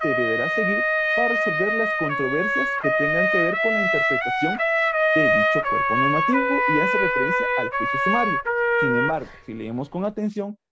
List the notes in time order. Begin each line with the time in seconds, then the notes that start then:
0.00 D#5
2.09 C#5
2.82 D#5
3.52 E5
4.21 F#5
4.58 E5
4.93 D#5
5.63 C#5
6.32 B4
7.71 C#5
8.45 A#4